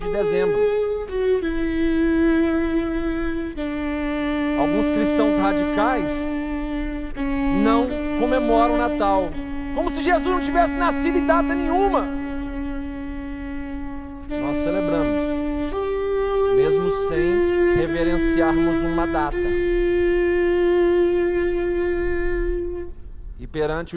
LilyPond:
\new Staff \with { instrumentName = "viola" } { \time 4/4 \tempo 4 = 84 gis'4. fis'8 e'2~ | e'4 d'2.~ | d'2 cis'4 d'4~ | d'4 cis'2.~ |
cis'1 | d'2 g'2 | f'4 e'2 f'4~ | f'1 | }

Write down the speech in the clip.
de dezembro. Alguns cristãos radicais não comemoram o Natal, como se Jesus não tivesse nascido em data nenhuma. Nós celebramos, mesmo sem reverenciarmos uma data. E perante